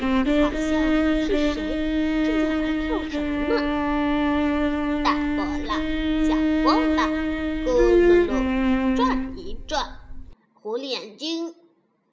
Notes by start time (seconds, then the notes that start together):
0.00 C4
0.25 D4
0.52 D#4
1.31 D4
1.55 D#4
3.11 D4
5.69 D#4
7.76 F4
8.28 C4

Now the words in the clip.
好像是谁正在玩跳绳呢？大波浪，小波浪，咕噜噜。转一转，狐狸眼睛。